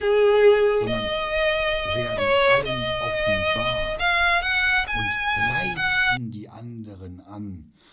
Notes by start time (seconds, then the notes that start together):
0.00 G#4
0.86 D#5
2.17 C#5
2.65 D#5
3.99 F5
4.41 F#5
4.87 G#5
5.76 F#5